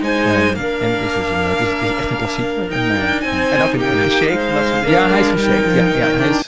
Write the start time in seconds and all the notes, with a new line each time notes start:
0.00 G#3 D#4 C5 G#5
0.53 A#3 D4 A#4 F5
2.68 D#4 G5
2.97 D4
3.20 C4 C5 G#5
3.74 A#3 G4 G5
4.27 G#3 C5 F5
4.83 A#3 D4 A#4
5.09 G#3
5.35 G3 D#4 G5
5.65 F3
5.90 D#3
6.18 D4